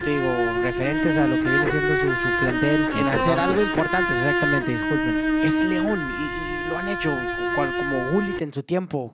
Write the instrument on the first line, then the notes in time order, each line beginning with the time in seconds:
cello
0.00 F4
0.83 D#4
1.45 F4
1.69 F#4
2.07 F4
2.50 D#4
2.91 C#4
3.15 C4
3.35 C#4
3.57 D#4
3.80 F4
4.61 D#4
5.88 F4